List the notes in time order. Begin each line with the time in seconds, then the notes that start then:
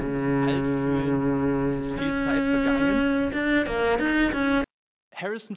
0.00 C#3
1.97 C#4
3.33 D4
3.66 A#3
3.98 D#4
4.32 C#4